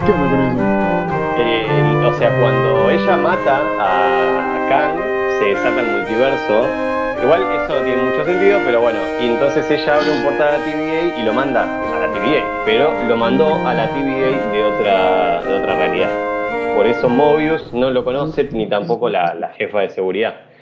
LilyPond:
<<
  \new Staff \with { instrumentName = "trumpet" } { \time 4/4 \tempo 4 = 109 c''4 b'4 c''4 d''4 | dis''4 d''4 c''4 dis''4 | c''4 dis''4 f''4 g''4 | gis''4 g''8 f''8 dis''4 f''4 |
g''2 gis''4 g''4~ | g''2 f''2 | g''2 f''2 | dis''4 f''2 g''4 | }
  \new Staff \with { instrumentName = "flute" } { \time 4/4 gis'4 g'2 a'8 b'8 | c''4 b'4 c''2 | g'4 c''4. ais'4. | c''4 d''4 c''4 ais'4~ |
ais'1~ | ais'4 c''2 ais'4~ | ais'4. c''16 d''16 c''4 ais'8 gis'8 | g'4 c''4 ais'2 | }
  \new Staff \with { instrumentName = "horn" } { \time 4/4 f'8 dis'8 d'4 dis'4 f'4 | g'4. f'8 dis'4 g'4 | dis'4 g'4 f'4 dis'4~ | dis'4 d'4 g'4 f'4 |
dis'2 f'4 dis'4~ | dis'2. d'4 | dis'2. d'4 | dis'2 d'4 ais4 | }
  \new Staff \with { instrumentName = "double bass" } { \time 4/4 f4 g8 f8 dis4 d4 | c4 g4 gis4 c'4~ | c'2 d'4 dis'4 | c'4 b4 c'4 d'4 |
dis'2 d'4 dis'4~ | dis'8 d'8 c'8 ais8 gis4 ais8 gis8 | g8 f8 dis4 gis4 ais4 | c'8 ais8 gis4 ais4 dis4 | }
>>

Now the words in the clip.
¿Qué onda con eso? Eh, o sea, cuando ella mata a Kang, se desata el multiverso. Igual eso no tiene mucho sentido, pero bueno. Y entonces ella abre un portal a la TVA y lo manda a la TVA, pero lo mandó a la TVA de otra, de otra realidad. Por eso Mobius no lo conoce ni tampoco la, la jefa de seguridad.